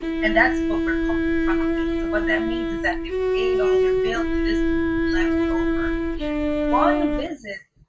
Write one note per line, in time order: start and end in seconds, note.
0.01 3.09 E4
3.09 4.13 F#4
4.14 6.18 E4
6.18 7.22 D4